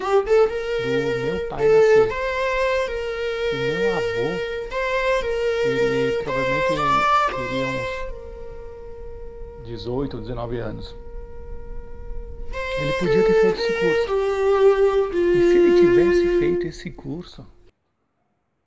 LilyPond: \new Staff \with { instrumentName = "viola" } { \time 4/4 \tempo 4 = 115 g'8 a'8 ais'2 a'4 | c''4. ais'2~ ais'8~ | ais'4 c''4 ais'2 | c''4 d''4 c''4. ais'8~ |
ais'1~ | ais'1 | c''4 a'4 ais'4 g'4~ | g'4 f'2. | }